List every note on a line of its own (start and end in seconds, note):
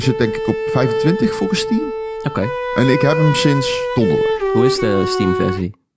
0.01 2.41 A4
2.41 4.00 B4
4.00 4.40 A4
4.40 4.78 G4
4.78 5.58 F#4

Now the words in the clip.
zit denk ik op 25 volgens Steam. oké. En ik heb hem sinds donderdag. Hoe is de Steam versie?